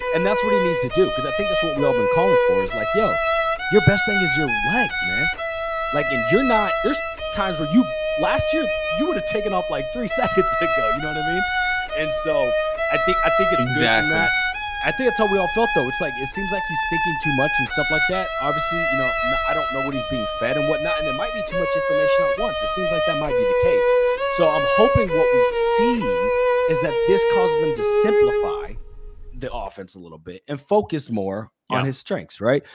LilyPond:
\new Staff \with { instrumentName = "violin" } { \time 4/4 \tempo 4 = 67 b'4 dis''4 b'4 e''4 | fis''4 gis''8 fis''8 e''2 | dis''2.~ dis''16 e''8.~ | e''16 fis''4 dis''4 e''4 fis''8.~ |
fis''16 gis''2 a''4 gis''8 fis''16~ | fis''16 e''2 dis''4.~ dis''16 | cis''4 dis''4 b'4 cis''4 | b'8 ais'8 b'4 ais'4 gis'4 | }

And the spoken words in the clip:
And that's what he needs to do because I think that's what we all been calling for. Is like, yo, your best thing is your legs, man. Like, and you're not. There's times where you last year you would have taken off like three seconds ago. You know what I mean? And so I think I think it's good Exactly. from that. I think that's how we all felt though. It's like it seems like he's thinking too much and stuff like that. Obviously, you know, I don't know what he's being fed and whatnot, and it might be too much information at once. It seems like that might be the case. So I'm hoping what we see is that this causes them to simplify the offense a little bit and focus more on his strengths, right?